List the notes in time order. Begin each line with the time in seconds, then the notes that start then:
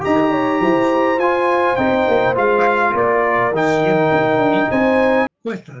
0.00 D#4 G4 D#5 A#5
0.31 C#5
0.61 E4 C5
1.18 F4 G#5
1.76 C4 D#4 G5
2.07 A#3
2.35 G#3 F4 F5
2.93 A#3 A#4 D5
3.52 D#3 D#4 G5
4.11 D#4
4.37 D4
4.69 C4 C5 G#5